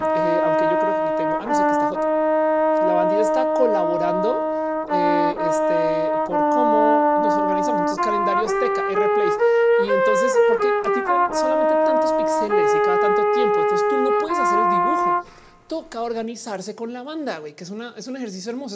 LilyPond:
\new Staff \with { instrumentName = "trombone" } { \time 4/4 \tempo 4 = 126 dis'2. d'4 | dis'1~ | dis'2~ dis'16 d'4 dis'8.~ | dis'4~ dis'16 d'2~ d'8.~ |
d'8. f'4 g'4 gis'4 ais'16~ | ais'8. c''4 ais'8 gis'8 g'8 f'8 dis'16~ | dis'2~ dis'16 gis'4.~ gis'16~ | gis'2 f'2 | }